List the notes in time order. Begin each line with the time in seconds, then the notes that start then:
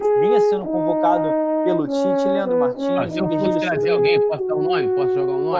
0.00 G#4
0.64 D#4
1.84 C#4
2.43 B3
2.75 C#4
3.08 D#4
3.71 G#4
4.36 F#4